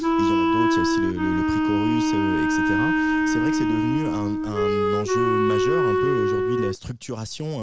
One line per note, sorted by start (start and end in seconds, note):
0.00 1.12 E4
1.14 4.51 D#4
4.51 5.05 G#4
5.05 6.73 F#4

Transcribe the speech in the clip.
il y en a d'autres, il y a aussi le, le, prix Chorus, euh, etc. C'est vrai que c'est devenu un, un, enjeu majeur un peu aujourd'hui de la structuration